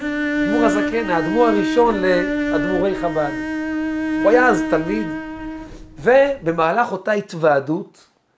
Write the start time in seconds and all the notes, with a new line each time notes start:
0.00 D4
0.92 D#4
1.91 D4
2.85 D#4